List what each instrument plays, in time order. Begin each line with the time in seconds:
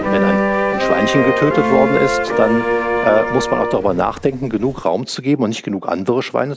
0.00 double bass G3, cello G4, saxophone B4, trumpet D5
0.75 double bass C4, saxophone C5, trumpet D#5
1.12 double bass A#3
1.50 double bass A3, cello F4, trumpet F5
2.28 double bass A#3, saxophone A#4, trumpet D5